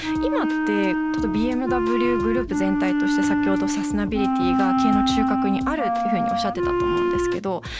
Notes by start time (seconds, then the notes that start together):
0.00 D#4
1.63 F4
2.48 D4
4.11 C4
5.75 A#3
6.55 F4